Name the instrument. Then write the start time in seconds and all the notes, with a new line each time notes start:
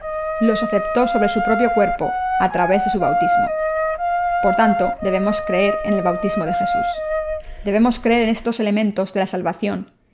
flute
0.00 D#5
0.98 F5
1.99 F#5
2.49 G#5
2.71 F#5
2.99 F5
3.47 D#5
3.97 F5
4.98 D#5
6.44 F5
6.93 D#5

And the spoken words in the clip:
Los aceptó sobre su propio cuerpo a través de su bautismo. Por tanto, debemos creer en el bautismo de Jesús. Debemos creer en estos elementos de la salvación,